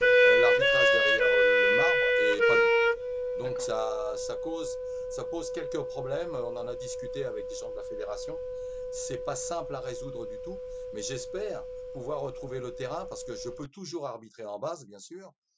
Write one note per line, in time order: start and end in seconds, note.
0.01 0.60 B4
0.60 1.19 C#5
1.19 2.38 B4
2.38 2.94 A#4
2.94 13.63 B4